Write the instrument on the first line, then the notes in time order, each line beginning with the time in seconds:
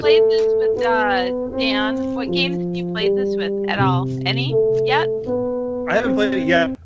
tuba
0.01 A3
0.76 B3
1.51 C4
2.27 F3
2.99 G3
3.78 C3
4.49 A3
5.26 B3
6.03 C4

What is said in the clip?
played this with, uh, Dan? What games have you played this with at all? Any yet? I haven't played it yet.